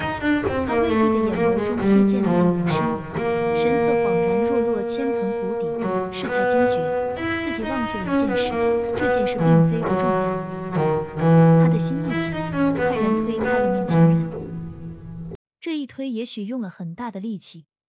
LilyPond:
\new Staff \with { instrumentName = "double bass" } { \time 4/4 \tempo 4 = 134 dis'8 d'8 c'8 ais8 a4 ais8 gis8 | g4 f4 dis4 ais4~ | ais1~ | ais4 fis4 b2 |
e'4 dis'4 cis'8 b8 ais4 | b4 e4 fis2 | dis4 e2 e'8 dis'8 | cis'8 b8 a4 b4 e4 | }